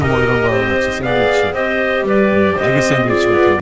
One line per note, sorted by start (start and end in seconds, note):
0.00 0.51 D#4
0.00 1.02 G4
0.00 0.51 A#4
0.00 1.02 D#5
0.51 1.02 C4
0.51 1.02 C5
1.02 1.53 B3
1.02 1.54 G#4
1.02 1.54 D5
1.02 1.53 F5
1.53 2.02 C4
1.53 3.07 G4
1.53 2.05 C5
1.53 2.05 D#5
2.02 2.53 G3
2.02 2.54 B4
2.08 2.58 D5
2.54 3.05 C5
2.54 3.09 D#5
2.60 3.33 C4
3.05 3.59 F4
3.05 3.56 G#4
3.05 3.60 D5
3.33 3.58 B3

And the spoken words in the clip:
뭐 이런 거하고 같이 샌드위치. 음, egg 샌드위치 같은 거